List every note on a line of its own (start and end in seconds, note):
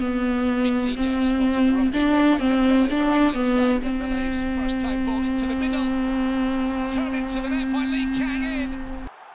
0.00 0.95 B3
0.95 1.90 C4
1.93 2.39 D4
2.39 2.87 C4
2.90 3.33 D4
3.33 3.81 B3
3.82 9.06 C4